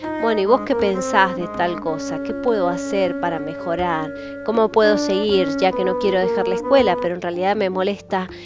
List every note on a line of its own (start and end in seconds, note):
0.01 0.44 D#4
0.44 0.67 G#3
0.70 0.93 A#3
0.93 1.38 C4
1.38 1.82 G#3
1.82 4.80 C#4
4.81 5.27 D4
5.28 5.69 C#4
5.69 6.15 B3
6.20 6.61 A#3
6.61 7.07 B3